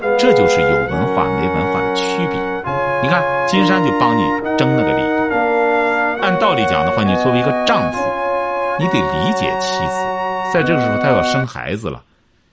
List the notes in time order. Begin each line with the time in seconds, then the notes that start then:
0.00 G#3 B3 G#4 F5
0.86 F#3 C#4 A#4 F#5
2.63 C#3 F4 C#5 G#5
3.52 D4 A#4 A#5
4.41 D#4 F#5
5.29 A#3 D4 F5
6.16 F#4 C#5 F#5
7.05 B3 D#5 G#5
7.92 C#4 F4 C#5
8.80 F#3 F#4 A#5
10.58 B3 D#5 F#5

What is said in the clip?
这就是有文化没文化的区别。你看，金山就帮你争那个理。按道理讲的话，你作为一个丈夫，你得理解妻子，在这个时候，她要生孩子了。